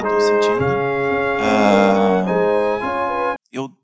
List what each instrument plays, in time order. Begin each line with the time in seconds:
0.00 tuba G#3, trombone D#4, horn G#4, trumpet C5
0.57 tuba C#3, trombone C#4, trumpet F5
1.10 tuba C#4
1.44 tuba C4
1.69 tuba A#3, horn A#4
1.95 trumpet F#5
2.23 tuba G#3, trombone D#4, horn C5, trumpet G#5
2.80 tuba C#4, trombone F4, horn C#5
3.08 horn B4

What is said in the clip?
estou sentindo. Uh, eu